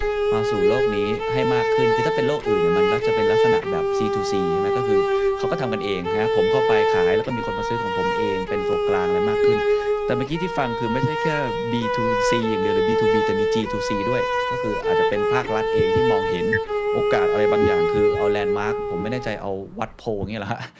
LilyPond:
\new Staff \with { instrumentName = "violin" } { \time 4/4 \tempo 4 = 99 gis'2 a'2 | gis'4 a'4 g'2~ | g'2 a'2 | ais'2 gis'2~ |
gis'4 ais'2~ ais'8 b'8~ | b'8 a'2 b'4.~ | b'8 a'8 gis'8 a'2 gis'8~ | gis'1 | }